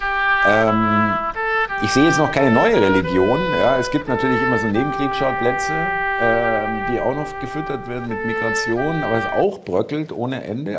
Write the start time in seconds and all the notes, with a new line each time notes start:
0.00 G4
0.66 E4
1.35 A4
1.68 G4
2.37 A4
2.72 A#4
3.03 B4
4.06 A4
4.73 G4
8.08 A4
8.75 G4